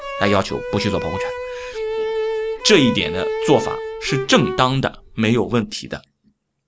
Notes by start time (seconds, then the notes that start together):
0.00 C#5
0.48 B4
1.73 A4
2.60 B4
2.98 A4
4.06 G4
4.30 F#4